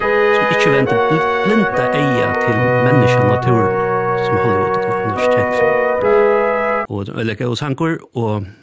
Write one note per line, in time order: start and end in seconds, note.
0.00 0.86 G#3
0.00 0.84 G#4
0.00 0.85 B4
0.00 0.85 D#5
0.85 1.71 A#3
0.85 5.99 F#4
0.85 2.14 C#5
0.85 1.71 F#5
1.71 2.56 B3
1.71 3.44 D#5
2.14 2.32 B4
2.32 2.54 A#4
2.56 3.42 B2
2.56 3.42 B4
3.42 5.14 F#3
3.42 5.13 A#4
3.42 5.15 C#5
5.13 5.56 B3
5.13 6.84 B4
5.13 6.01 D#5
5.56 5.99 A#3
6.00 6.85 G#3
6.00 6.85 G#4
6.00 6.85 E5